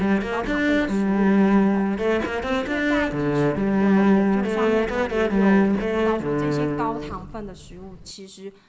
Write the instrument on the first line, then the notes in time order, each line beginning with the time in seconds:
cello
0.00 G3
0.21 A#3
0.46 D4
0.88 G3
1.98 A3
2.25 A#3
2.43 C4
2.66 D4
3.12 D3
3.55 G3
4.44 A3
4.89 B3
5.10 A3
5.30 G3
5.80 A3
6.20 D3